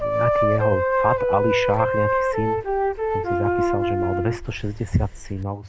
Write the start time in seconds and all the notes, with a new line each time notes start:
0.00 D5
0.59 C5
1.17 B4
1.77 C5
2.33 A4
2.64 G4
2.97 A4
3.24 F4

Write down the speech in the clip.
nejaký jeho Fat Ali Shah, nejaký syn, som si zapísal, že mal 260 synov